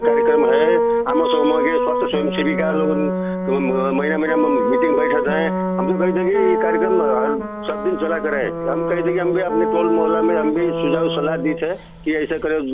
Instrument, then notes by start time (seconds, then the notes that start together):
bassoon
0.00 A#3
1.04 B3
2.11 F#3
4.25 B3
5.26 F#3
6.32 A3
7.37 G#3
8.41 E3
9.46 A3
10.53 E3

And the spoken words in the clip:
कार्यक्रम है। आमो समूह के स्वास्थ्य स्वयं सेविका लोग महीना महीना में मीटिंग बैठक है। हम तो कहते कि ये कार्यक्रम हर सब दिन चला करे। हम कहते कि हम भी अपने टोल मोहल्ला में, हम भी सुझाव सलाह दी थे कि ऐसे करे